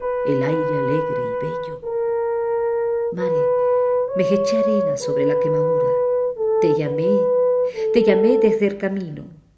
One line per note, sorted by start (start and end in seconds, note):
0.00 1.81 B4
1.82 3.17 A#4
3.17 4.08 B4
4.08 4.99 C#5
5.00 6.36 B4
6.36 6.82 A4
6.82 7.73 B4
7.74 8.61 A4